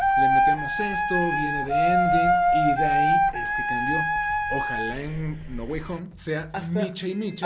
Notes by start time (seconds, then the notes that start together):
0.00 G5
0.56 G#5
1.68 F5
2.75 G5
3.33 G#5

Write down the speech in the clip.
Le metemos esto. Viene de Endgame. Y de ahí es que cambió. Ojalá en No Way Home sea Hasta- Micha y Micha.